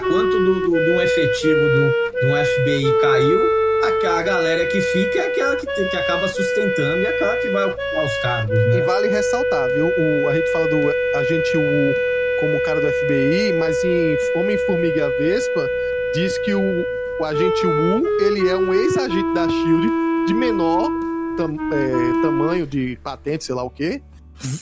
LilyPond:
\new Staff \with { instrumentName = "clarinet" } { \time 4/4 \tempo 4 = 85 fis'4 b'4 ais'4 b'4 | a'2 b'2 | cis''4 b'2 cis''4 | b'1~ |
b'1~ | b'1~ | b'8 a'4 gis'8 fis'4 e'4~ | e'2~ e'8 dis'8 e'4 | }